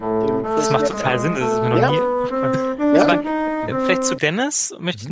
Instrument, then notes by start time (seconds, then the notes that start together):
bassoon
0.00 A2
0.43 A3
0.91 G#3
1.39 A3
1.86 B3
2.29 C4
2.78 D4
3.23 D#4
3.70 C4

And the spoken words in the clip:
Dem Das macht total. Sinn, das ist mir noch Ja. nie aufgefallen. Ja, Aber, äh, vielleicht zu Dennis möchte ich Mhm.